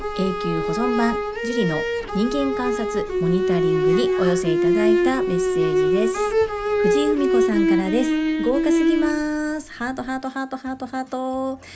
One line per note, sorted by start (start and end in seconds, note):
0.00 1.36 G#4
1.36 2.04 A#4
2.07 3.09 G#4
3.09 4.43 F#4
4.43 5.12 F4
5.14 6.14 F#4
6.14 6.31 G#4
6.31 6.47 A4
6.47 7.15 G#4
7.17 7.51 F#4
7.52 7.84 E4
7.84 8.52 D#4
8.52 9.20 E4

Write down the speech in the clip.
永久保存版樹里の人間観察モニタリングにお寄せいただいたメッセージです。藤井文子さんからです。豪華すぎます。ハートハートハートハートハート。